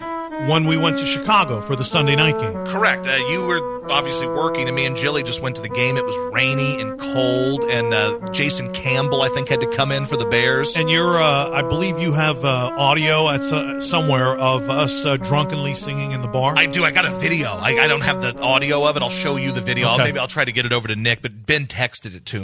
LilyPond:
\new Staff \with { instrumentName = "bassoon" } { \time 4/4 \tempo 4 = 95 e'8 dis'8 cis'4 gis4 a4 | fis4 b4 e2~ | e4 b4 c'4 cis'4 | ais4 fis4 b4 ais8 gis8 |
ais4 b4 e2 | e'8 dis'8 cis'4 c'4 cis'4 | fis4 gis4 cis4 fis8 gis8 | ais8 fis8 cis4 fis2 | }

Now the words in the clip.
when we went to Chicago for the Sunday night game. Correct. Uh, you were obviously working, and me and Jilly just went to the game. It was rainy and cold, and uh, Jason Campbell, I think, had to come in for the Bears. And you're, uh, I believe you have uh, audio at so- somewhere of us uh, drunkenly singing in the bar. I do. I got a video. I, I don't have the audio of it. I'll show you the video. I'll- Maybe I'll try to get it over to Nick, but Ben texted it to